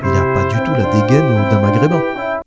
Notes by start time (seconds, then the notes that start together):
0.00 C3 E4 G4 C5
0.53 C4 C5 G5
0.82 D4 F4
1.08 E4 G4
1.36 C4 E4
1.62 D4 F4
1.88 E4 G4 B4
2.14 C#4 E4 E5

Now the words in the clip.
Il n'a pas du tout la dégaine d'un Maghrébin.